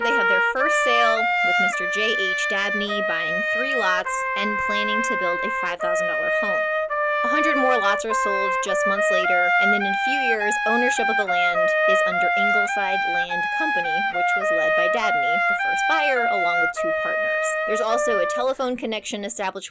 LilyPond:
\new Staff \with { instrumentName = "trumpet" } { \time 4/4 \tempo 4 = 104 ais'4 d''4 f''4 d''4~ | d''4 dis''2 c''4~ | c''2 dis''2 | d''2 c''4 d''8 dis''8 |
f''4 g''4 gis''4 g''8 f''8 | dis''4 f''4 g''4 gis''4 | g''8 f''8 dis''4 f''4 g''4 | f''4 dis''2 d''4 | }